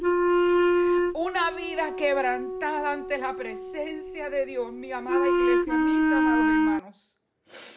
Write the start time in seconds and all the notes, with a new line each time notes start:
0.00 F4
1.12 F#4
5.07 F4
5.66 D#4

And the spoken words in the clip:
Una vida quebrantada ante la presencia de Dios, mi amada iglesia, mis amados hermanos,